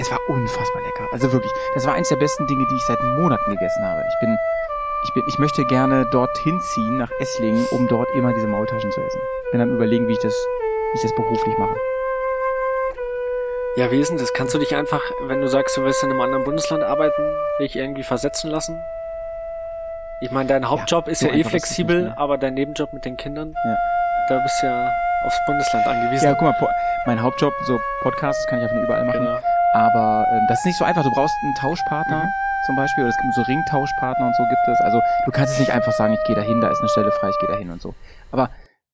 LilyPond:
\new Staff \with { instrumentName = "flute" } { \time 4/4 \tempo 4 = 51 b'4 c''4 d''4 e''4 | d''2 c''2 | b'4 a'4 c''4 b'4~ | b'4 c''4 d''4 e''4~ |
e''1 | f''2. cis''4 | dis''4 f''8 fis''8 gis''4 g''4~ | g''4 f''4 dis''4 d''4 | }